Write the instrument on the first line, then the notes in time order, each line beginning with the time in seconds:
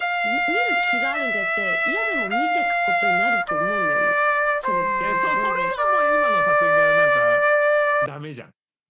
trumpet
0.00 F5
1.13 E5
2.30 F5
3.47 D5
4.63 C5
5.77 D5